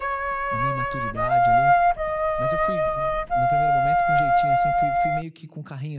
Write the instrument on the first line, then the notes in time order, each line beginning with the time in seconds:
flute
0.00 C#5
1.14 D#5
1.29 F5
1.96 D#5
3.29 F5